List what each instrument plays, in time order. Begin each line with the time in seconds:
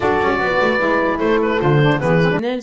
0.00 double bass D4, saxophone F#4, horn A4, oboe D5
0.21 double bass C#4
0.38 double bass B3, horn B4
0.61 double bass A3
0.78 double bass G#3, saxophone E4
1.17 double bass A3, horn A4, oboe C5
1.42 oboe B4
1.58 double bass D3, saxophone F4, oboe C5
1.82 saxophone D4
2.00 double bass E3, saxophone B3, horn G#4, oboe B4
2.23 saxophone C4
2.30 saxophone D4